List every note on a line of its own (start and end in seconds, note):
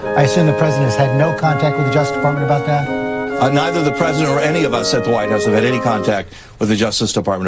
0.00 1.42 G#3
0.00 1.42 D#4
0.00 1.42 C5
0.00 1.42 G#5
1.42 1.89 C#3
1.42 2.84 C#4
1.42 2.38 G#4
1.42 2.36 F5
1.90 2.12 C#4
2.12 2.36 C4
2.36 2.84 A#3
2.36 2.83 A#4
2.36 3.30 F#5
2.83 3.30 C4
2.83 3.29 D#4
2.83 4.25 G#4
3.29 5.18 C#4
3.29 4.01 C#4
3.29 4.71 F5
4.02 4.24 C4
4.24 4.47 A#3
4.24 5.22 A#4
4.50 4.71 G#3
4.71 5.19 F#3
4.71 6.15 D#5
5.18 6.15 G#3
5.18 5.42 C4
5.18 5.92 G#4
5.46 5.66 A#3
5.66 6.13 C4
5.92 6.16 F#4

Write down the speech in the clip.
I assume the president has had no contact with the Justice Department about that? Uh, neither the president or any of us at the White House have had any contact with the Justice Department